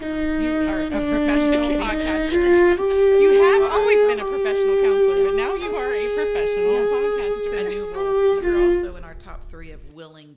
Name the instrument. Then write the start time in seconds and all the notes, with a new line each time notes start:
viola
0.00 D#4
0.91 D4
1.87 D#4
2.31 F4
2.77 G4
3.69 G#4
4.19 G4
5.61 G#4
7.94 G4
8.41 F4